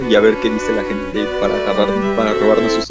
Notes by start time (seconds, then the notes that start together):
0.00 B3 D4 F#4 B4
0.28 C#4
0.55 D4
0.87 C#4
1.13 B3 F#4 B4 D5
1.45 A3
1.69 G3 G4
2.01 E5
2.27 C4 F#4 A4
2.56 E4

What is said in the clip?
y a ver qué dice la gente para agarrar, para robarnos sus